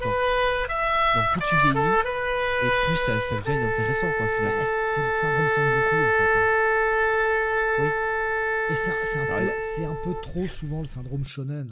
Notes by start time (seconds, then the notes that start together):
0.00 B4
0.68 E5
1.39 D5
1.74 A4
2.04 B4
3.45 A4